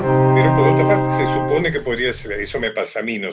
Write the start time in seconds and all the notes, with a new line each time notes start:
0.00 C3 D#4 G4 C5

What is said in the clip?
Pero por otra parte se supone que podría ser, eso me pasa a mí, no